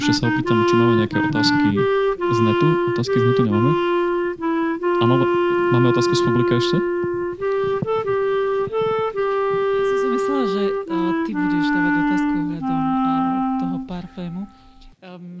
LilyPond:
\new Staff \with { instrumentName = "clarinet" } { \time 4/4 \tempo 4 = 138 d'8 dis'8 f'4. dis'8 d'4 | g'4 f'2 g'4 | f'2 e'4 f'4~ | f'1~ |
f'4 g'4 a'8 g'4. | a'4 g'2.~ | g'4 e'4 d'2~ | d'4 c'2. | }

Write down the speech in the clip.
Ešte sa opýtam, či máme nejaké otázky z netu? Otázky z netu nemáme? Áno, máme otázku z publika ešte? Ja som si myslela, že uh, ty budeš dávať otázku ohľadom uh, toho parfému. Um,